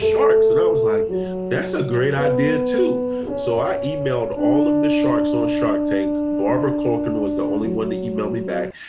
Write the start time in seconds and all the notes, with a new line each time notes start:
0.00 A3
1.08 F#3
2.17 B3
3.27 C#4
4.35 D4
7.64 F#3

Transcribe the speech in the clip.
sharks." And I was like, "That's a great idea too." So I emailed all of the sharks on Shark Tank. Barbara Corcoran was the only one to email me back,